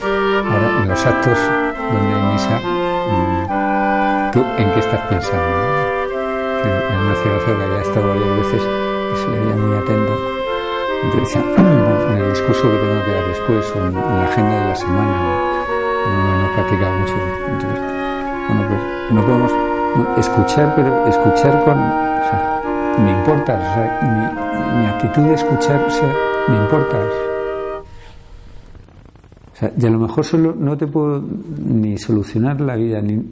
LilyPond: <<
  \new Staff \with { instrumentName = "flute" } { \time 4/4 \tempo 4 = 69 d''4 e''2 a''4 | g''4 f''2 e''4 | d''2. c''4~ | c''4 d''4 dis''2 |
fis''4 gis''4 ais''2 | gis''2 ais''4 fis''4 | f''4 g''4 gis''4 g''4 | f''2 dis''2 | }
  \new Staff \with { instrumentName = "oboe" } { \time 4/4 ais'8 a'8 g'4 c''2 | b'4 c''4 d''4 c''4~ | c''4 b'2 c''4~ | c''4. b'8 c''2 |
ais'8 c''8 cis''2.~ | cis''8 dis''8 cis''8 b'8 ais'2~ | ais'1 | c''4 ais'2. | }
  \new Staff \with { instrumentName = "clarinet" } { \time 4/4 g'8 f'8 e'8 d'8 c'4 f'8 e'8 | d'4 a'4 g'2 | a'4 g'2. | a'8 g'8 f'4 g'4 gis'4 |
fis'4 f'4 fis'2~ | fis'4 f'2~ f'8 dis'8 | d'4 dis'4 f'4 dis'4~ | dis'4 d'4 g'2 | }
  \new Staff \with { instrumentName = "bassoon" } { \time 4/4 g4 c'8 ais8 a8 g8 f4 | g4 a4 b4 c'4 | f4 g2 c'4 | f'8 dis'8 d'4 c'4 gis4 |
dis'4 cis'8 b8 ais8 gis8 fis4 | cis'2 d'4 c'4 | ais4 dis'4 d'4 dis'4 | gis4 ais4 dis2 | }
>>